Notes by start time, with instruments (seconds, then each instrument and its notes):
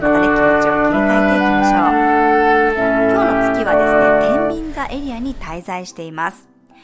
0.00 bassoon D3, clarinet D4, oboe F#4, flute D5
0.92 bassoon G3, oboe B4, flute E5
1.38 flute F#5
1.60 flute G5
1.80 bassoon A3, oboe A4, flute F#5
2.74 bassoon A2, clarinet C#4, flute E5
3.20 oboe G4
3.64 bassoon D3, clarinet A3, oboe F#4, flute D5